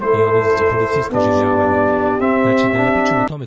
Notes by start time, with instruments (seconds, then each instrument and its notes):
0.00 tuba A3, trombone E4, horn A4, trumpet C5
1.09 tuba B3, trombone D4, horn G4, trumpet D5
2.19 trombone C4, tuba C4, trumpet E5
2.77 trombone D4